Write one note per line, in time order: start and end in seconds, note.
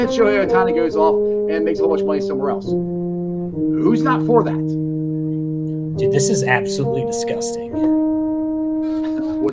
0.02 0.47 C4
0.48 0.91 A#3
0.91 1.76 G#3
1.76 2.64 G3
2.66 3.52 F3
3.52 5.95 D#3
5.96 6.83 G3
6.83 7.71 A#3
7.72 9.49 D#4